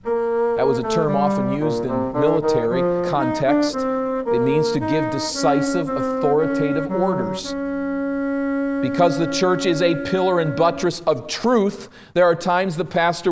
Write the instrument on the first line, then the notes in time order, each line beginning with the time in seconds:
bassoon
0.04 A#3
0.82 A3
1.05 G3
1.59 A#2
1.87 C3
2.12 D3
2.41 D#3
2.69 F3
3.16 D#4
3.45 D4
3.72 C4
4.24 A#3
4.79 D#4
5.33 C#4
5.85 C4
6.36 C#4
6.88 F#3
7.42 C#4